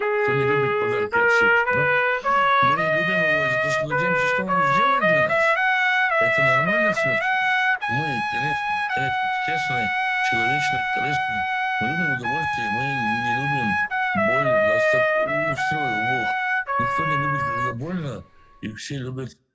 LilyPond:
\new Staff \with { instrumentName = "trumpet" } { \time 4/4 \tempo 4 = 108 gis'2 ais'4 b'4 | cis''4 dis''2 b'4 | cis''4 dis''8 e''8 fis''4 e''4 | dis''8 e''8 fis''4 gis''2 |
fis''1~ | fis''2 gis''2~ | gis''4 fis''8 e''8 dis''4. e''8 | fis''2 cis''2 | }